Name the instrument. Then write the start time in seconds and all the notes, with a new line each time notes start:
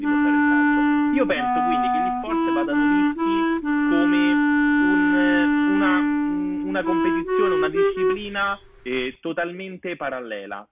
clarinet
0.00 D4
1.34 B3
2.26 E4
2.68 D4
3.14 E4
3.61 D4
6.81 E4
7.23 F#4
7.72 G4
7.92 F#4